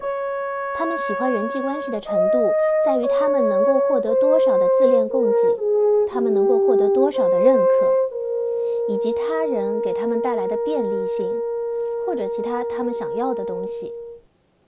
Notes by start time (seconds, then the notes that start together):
0.00 C#5
2.05 D#5
3.02 C#5
4.06 C5
5.09 A#4
5.57 G#4
6.11 G4
7.12 C5
8.11 A#4